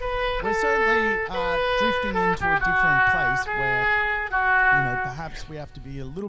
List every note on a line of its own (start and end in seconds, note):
0.00 0.43 B4
0.43 1.29 A4
1.33 2.14 B4
2.14 2.35 A4
2.41 2.59 G4
2.59 3.45 F#4
3.46 4.31 G#4
4.31 5.16 F#4